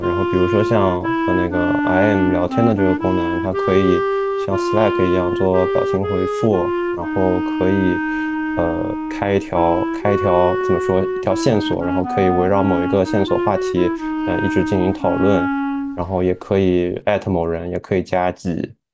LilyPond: \new Staff \with { instrumentName = "clarinet" } { \time 4/4 \tempo 4 = 120 f'2 e'4 d'4~ | d'4 c'8 d'8 e'4 g'4~ | g'4 f'2 g'4 | gis'4 f'4 dis'2~ |
dis'2. e'4 | fis'2~ fis'8 e'8 dis'8 cis'8 | b4 cis'4 dis'8 f'8 fis'8 e'8 | dis'2 cis'2 | }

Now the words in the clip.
然后比如说像呃那个 IM 聊天的这个功能，它可以 像 Slack 一样做表情回复，然后可以 呃开一条开一条怎么说一条线索，然后可以围绕某一个线索话题呃一直进行讨论，然后也可以艾特某人，也可以加急，